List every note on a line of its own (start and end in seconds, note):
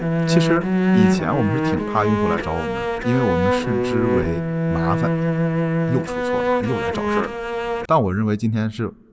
0.00 0.61 E3
0.62 1.18 F#3
1.18 1.77 D#3
1.77 2.38 G#3
2.41 3.01 A#3
3.02 3.62 B3
3.62 4.23 B2
4.23 6.05 E3
6.06 6.64 B3
6.64 6.93 A#3
6.93 7.24 G#3
7.24 7.85 A#3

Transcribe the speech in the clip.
其实。以前我们是挺怕用户来找我们，因为我们视之为麻烦，又出错了，又来找事儿了。但我认为今天是，